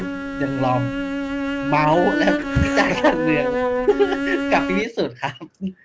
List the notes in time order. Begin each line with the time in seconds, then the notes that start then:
0.00 C#4
1.93 D4
2.41 C#4
2.93 B3
3.89 C#4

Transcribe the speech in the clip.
ยังรอเมาส์และวิจารณ์การเมืองกับพี่วิสุทธ์ครับ